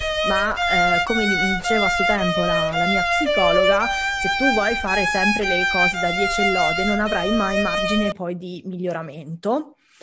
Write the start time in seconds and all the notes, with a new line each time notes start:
0.00 D#5
0.56 F5
1.06 F#5
1.63 F5
2.17 D#5
2.72 F5
3.25 D5
3.79 G5
4.86 G#5
5.42 G5
5.93 F5
7.05 D#5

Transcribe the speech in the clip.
ma eh, come mi diceva a suo tempo la, la, mia psicologa, se tu vuoi fare sempre le cose da 10 e lode non avrai mai margine poi di miglioramento